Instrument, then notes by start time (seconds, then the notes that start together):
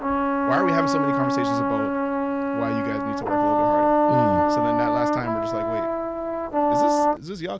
trombone
0.00 C#4
3.27 D4
5.22 E4
6.51 D4